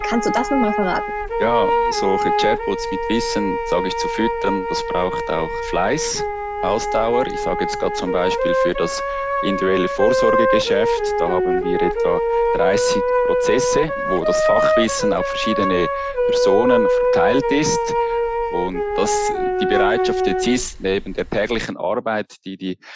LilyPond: \new Staff \with { instrumentName = "flute" } { \time 4/4 \tempo 4 = 93 gis'2 ais'4 gis'4 | ais'1~ | ais'4. gis'2~ gis'8~ | gis'8 ais'8 c''8 cis''2 c''8~ |
c''8 ais'8 gis'8 fis'8 gis'8 ais'4 b'8~ | b'4. cis''8 dis''4 cis''16 b'16 cis''8~ | cis''4 b'2 ais'4~ | ais'4 gis'4 fis'2 | }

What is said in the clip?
Kannst du das nochmal verraten? Ja, solche Chatbots mit Wissen, sage ich, zu füttern, das braucht auch Fleiß Ausdauer. Ich sage jetzt gerade zum Beispiel für das individuelle Vorsorgegeschäft, da haben wir etwa 30 Prozesse, wo das Fachwissen auf verschiedene Personen verteilt ist. Und dass die Bereitschaft jetzt ist, neben der täglichen Arbeit, die die